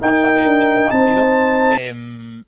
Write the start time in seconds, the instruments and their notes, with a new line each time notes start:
0.00 trombone D#4, tuba D#4, horn A#4, trumpet G5
0.43 tuba D4
0.90 tuba C4, horn C5, trumpet A5